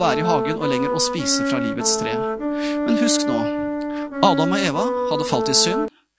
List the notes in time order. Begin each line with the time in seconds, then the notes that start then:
0.00 A3
0.59 B3
1.17 C#4
1.79 A3
2.38 D4
4.10 C#4
4.72 B3
5.29 A3